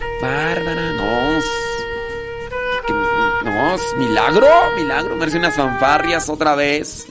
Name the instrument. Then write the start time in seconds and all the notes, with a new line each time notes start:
oboe
0.00 A#4
2.50 B4
2.83 A#4
3.44 G#4
3.76 A#4
5.30 G#4
5.63 G4